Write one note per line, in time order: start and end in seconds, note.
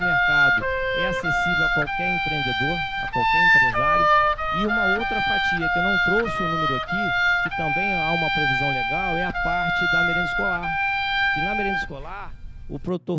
0.00 0.61 F5
0.61 1.23 C5
1.23 1.85 F5
1.86 3.11 G5
3.12 3.73 A5
3.73 4.36 D5
4.37 4.68 D#5
4.68 4.99 F5
4.99 5.60 G5
5.60 6.22 F5
6.24 6.86 D#5
6.87 7.49 F5
7.50 9.33 G5
9.33 10.58 F5
10.62 11.87 G5